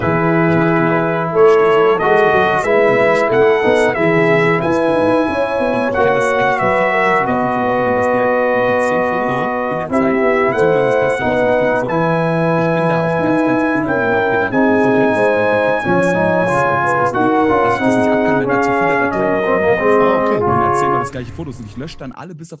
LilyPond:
<<
  \new Staff \with { instrumentName = "trumpet" } { \time 4/4 \tempo 4 = 91 b'2 cis''4 dis''4 | e''4 fis''4 e''4 gis''4~ | gis''4 fis''4 e''4 dis''4~ | dis''2. e''4 |
fis''2 gis''2~ | gis''4 g''4 gis''2~ | gis''2 fis''2 | f''4 dis''2 cis''4 | }
  \new Staff \with { instrumentName = "horn" } { \time 4/4 gis'2 a'2 | b'4 a'4 gis'4 b'4 | cis''2 b'8 ais'8 b'4~ | b'2. g'4 |
c''4 b'2.~ | b'4 ais'4 gis'4 c''4 | cis''4. b'8 ais'4 gis'4~ | gis'4 ais'4 gis'2 | }
  \new Staff \with { instrumentName = "trombone" } { \time 4/4 e'2. fis'4 | e'4. dis'8 e'2~ | e'4 fis'2.~ | fis'2. e'4~ |
e'4 dis'4 e'2~ | e'2 dis'2 | cis'8 dis'8 f'4 fis'8 f'8 dis'4 | cis'4. c'16 ais16 c'4 f'4 | }
  \new Staff \with { instrumentName = "tuba" } { \time 4/4 e2 a4 gis8 fis8 | gis4 a8 b8 e4 e'8 dis'8 | cis'8 b8 ais4 fis4 b4~ | b2. c'8 b8 |
a4 b4 e2 | dis'4 cis'4 c'4 gis4 | f4 cis4 dis'8 cis'8 c'4 | cis'4 fis4 gis4 cis4 | }
>>